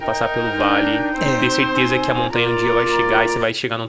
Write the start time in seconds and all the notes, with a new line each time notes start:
0.00 D#4 A#4 G5
0.57 D4
1.13 C4 C5
1.75 G#5
2.29 A#3 F4 D5 A#5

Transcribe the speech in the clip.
passar pelo vale É. e ter certeza que a montanha um dia vai chegar e você vai chegar no